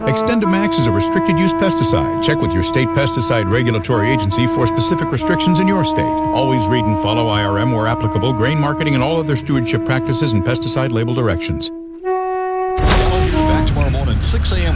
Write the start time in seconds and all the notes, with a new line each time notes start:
0.00 A3
0.41 E4
3.88 D#4
4.27 E4
5.15 D#4
9.43 E4
12.00 F#4
13.29 D#4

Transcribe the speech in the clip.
XtendiMax is a restricted use pesticide. Check with your state pesticide regulatory agency for specific restrictions in your state. Always read and follow IRM where applicable, grain marketing, and all other stewardship practices and pesticide label directions. Gallo here back tomorrow morning, 6 a.m.